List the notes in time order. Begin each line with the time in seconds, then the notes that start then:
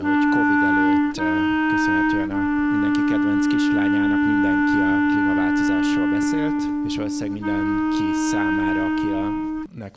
0.00 D4
1.15 D#4
2.28 D4
7.39 D#4